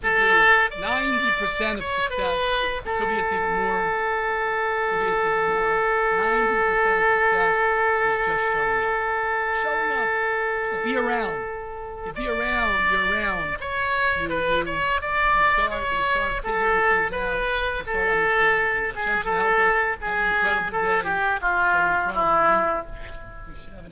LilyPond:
\new Staff \with { instrumentName = "oboe" } { \time 4/4 \tempo 4 = 84 a'4 d''4. cis''8 b'4 | a'1~ | a'1~ | a'1~ |
a'4 d''2 cis''4 | b'8 cis''8 d''4 cis''4 a'4 | b'4 a'4. gis'8 a'4 | gis'4 a'8 g'8 f'4 e'4 | }